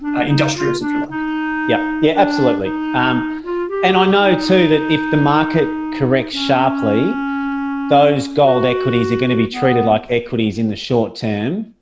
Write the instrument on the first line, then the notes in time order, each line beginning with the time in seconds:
clarinet
0.00 D4
0.26 D#4
0.55 F4
0.79 D4
1.08 D#4
2.11 D4
2.61 D#4
3.43 F4
3.68 G4
4.19 D#4
6.32 C#4
8.43 F#4
9.49 B3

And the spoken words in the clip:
uh, industrials, if you like. Yeah, yeah, absolutely. Um, and I know too that if the market corrects sharply, those gold equities are going to be treated like equities in the short term.